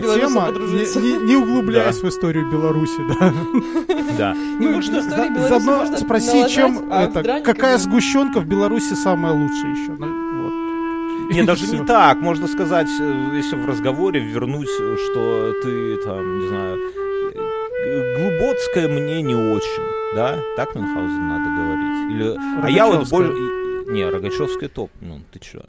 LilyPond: \new Staff \with { instrumentName = "clarinet" } { \time 4/4 \tempo 4 = 78 fis'2. e'4~ | e'4 d'2.~ | d'2 cis'4 d'4~ | d'4 e'2 d'4~ |
d'2. g'4~ | g'4 fis'4 g'8 a'8 b'4~ | b'4 a'2 d'4~ | d'4 cis'4 fis'4 g'8 fis'8 | }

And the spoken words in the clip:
тема, не, не- не углубляясь в историю Беларуси, да. Да. Ну, Ну, в истории Беларуси можно спроси, чем а это, какая сгущенка в Беларуси самая лучшая еще. Ну, Вот. Не, даже не так. Можно сказать, э, если в разговоре вернуть, что ты там, не знаю, э, г- глубоцкое мне не очень, да? Так Мюнхгаузен надо говорить? Или... А я вот Рогачевская. больше... Не, Рогачевская топ. Ну, ты что?